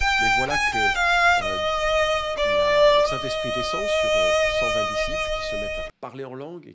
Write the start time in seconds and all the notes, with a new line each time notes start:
0.00 G5
0.50 G#5
0.72 G5
0.95 F5
1.41 D#5
2.37 D5
3.06 D#5